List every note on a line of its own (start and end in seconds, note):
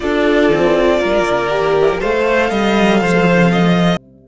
0.00 0.51 D4
0.00 1.49 F4
0.00 1.00 A4
0.00 1.97 D5
0.51 1.01 C4
1.00 2.01 A#3
1.00 2.00 A#4
1.49 1.98 G4
1.98 2.50 A3
1.98 3.97 A4
1.98 2.50 C5
1.98 3.97 F5
2.50 3.00 G3
2.50 3.00 D#5
3.00 3.97 F3
3.00 3.50 C5
3.51 3.97 D#5